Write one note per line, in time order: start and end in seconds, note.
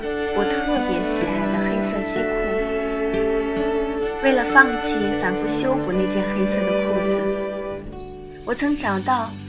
0.00 2.57 D4
0.00 0.35 D4
0.00 0.64 A4
0.00 1.29 F#5
0.36 0.67 C#4
0.67 0.96 B3
0.67 1.91 B4
0.96 1.28 A3
1.28 1.91 G3
1.28 4.00 E5
1.91 4.00 A3
1.91 5.90 A4
2.57 4.00 C#4
4.00 5.27 D4
4.00 6.55 D4
4.00 5.91 F#5
5.28 5.92 D3
5.91 7.86 G3
5.91 7.83 B4
5.91 7.83 D5
6.56 7.83 G4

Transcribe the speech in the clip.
我特别喜爱的黑色西裤。为了放弃反复修补那件黑色的裤子，我曾找到